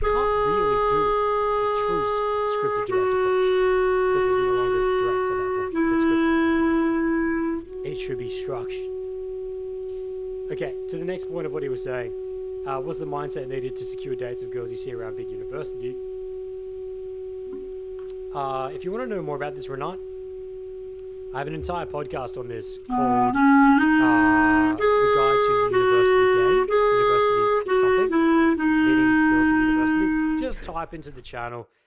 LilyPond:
\new Staff \with { instrumentName = "clarinet" } { \time 4/4 \tempo 4 = 63 gis'2. fis'4~ | fis'2 e'2 | fis'1~ | fis'1~ |
fis'1~ | fis'1 | b8 cis'8 dis'4 gis'4 fis'4 | gis'4 fis'8 e'8 dis'2 | }